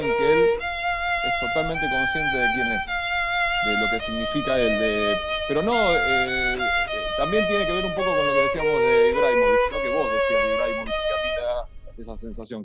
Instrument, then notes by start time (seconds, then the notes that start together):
violin
0.00 A#4
0.60 F5
1.73 G5
2.87 F5
3.99 D#5
5.71 F5
6.27 F#5
6.58 F5
6.87 D#5
7.98 C#5
8.58 A#4
9.12 B4
9.71 C#5
10.86 D#5